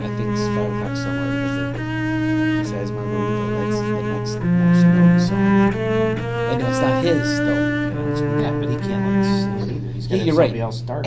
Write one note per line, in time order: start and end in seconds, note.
0.00 0.85 G#3
0.85 1.73 C#4
1.77 2.64 D#4
2.64 4.41 G#3
4.42 5.27 F3
5.27 5.72 G3
5.72 6.16 A3
6.19 6.60 A#3
6.60 7.04 C4
7.04 7.92 D4
7.92 8.80 D3
8.80 9.68 G3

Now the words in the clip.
I think it's Five O'clock somewhere because it, besides Margaritaville, that's the next most known song. And no, it's not his though. You know, it's weird. Yeah, but he can't like sing it either. He's got Yeah, to you're somebody right. else start.